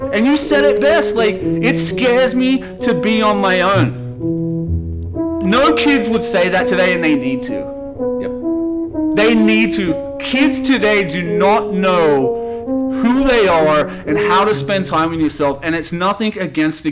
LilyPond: \new Staff \with { instrumentName = "tuba" } { \time 4/4 \tempo 4 = 128 cis'4 gis4. fis8 e4 | fis2 b2 | b,4 e4 e,4 e'4 | ais2 b2 |
cis'4 b4 e'4 dis'4 | e'4 cis'4 c'4 cis'4 | gis2 ais4 c'4 | cis'4 fis4 gis4 cis4 | }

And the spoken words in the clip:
And you said it best. Like it scares me to be on my own. No kids would say that today, and they need to. Yep. They need to Kids today do not know who they are and how to spend time with yourself, and it's nothing against the